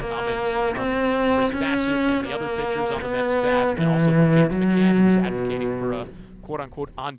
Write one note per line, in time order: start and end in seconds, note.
0.00 0.75 A#3
0.76 1.51 C4
1.52 2.24 C#4
2.24 2.99 A#3
3.01 3.76 B3
3.78 4.50 E3
4.50 5.25 F#3
5.26 6.01 B2